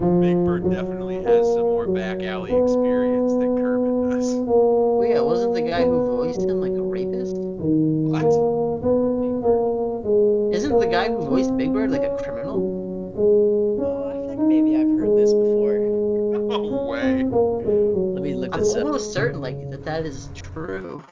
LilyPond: \new Staff \with { instrumentName = "tuba" } { \time 4/4 \tempo 4 = 97 f4 fis4 ais4 fis4 | b2.~ b16 ais8.~ | ais4~ ais16 b4 fis4.~ fis16~ | fis16 dis4 ais4 b4 ais8.~ |
ais16 gis4 ais4 c'4 cis'8.~ | cis'16 fis4 gis4 cis'4 dis'8.~ | dis'16 gis2~ gis8. cis'8 c'8 | ais8 gis8 fis4 gis4 cis4 | }